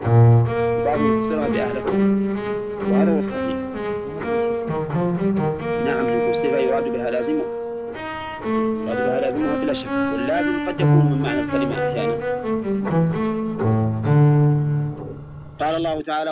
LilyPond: \new Staff \with { instrumentName = "double bass" } { \time 4/4 \tempo 4 = 128 ais,4 ais4 a4 ais16 gis8. | g4 gis4 g4 c'4 | gis4 ais4 dis8 f8 g8 dis8 | ais1~ |
ais4 dis'4 a4 b4 | c'4 cis'4 d'4 d4 | d'8 cis'8 b8 ais8 b8 a8 g8 e8 | a4 a,4 d2 | }